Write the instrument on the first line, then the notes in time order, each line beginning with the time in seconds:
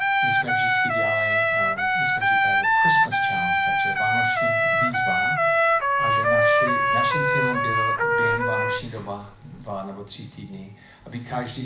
trumpet
0.00 G5
0.47 F#5
0.89 E5
1.77 F#5
2.20 G5
2.63 A5
3.11 G5
3.95 F#5
4.36 E5
4.93 F#5
5.36 E5
5.80 C#5
6.24 D5
6.67 C#5
7.10 B4
7.53 C#5
7.99 A#4
8.39 B4